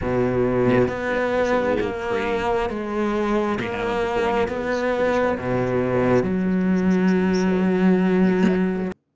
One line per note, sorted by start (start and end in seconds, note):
0.01 0.88 B2
0.88 1.77 B3
1.80 2.69 A#3
2.69 3.59 G#3
3.59 4.48 A#3
4.48 5.37 B3
5.38 6.23 B2
6.23 8.91 F#3